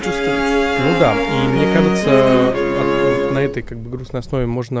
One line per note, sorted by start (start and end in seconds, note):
0.00 2.00 C#4
0.00 0.76 C#4
0.00 1.02 G#4
0.00 1.52 F5
0.78 1.03 C4
1.04 1.27 A#3
1.04 2.01 A#4
1.27 1.52 G#3
1.54 2.01 F#3
1.54 2.54 D#5
2.01 2.51 G#3
2.01 2.52 C4
2.01 2.26 G#4
2.29 2.52 F#4
2.52 3.53 C#3
2.52 3.53 G#3
2.52 3.52 F4
2.52 3.54 C#5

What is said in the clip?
чувствовать. Ну да, и мне кажется, от, вот на этой как бы грустной основе можно